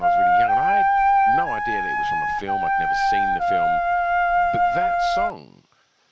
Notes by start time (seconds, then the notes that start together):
0.00 F5
0.47 G5
1.43 G#5
2.46 G5
3.39 F5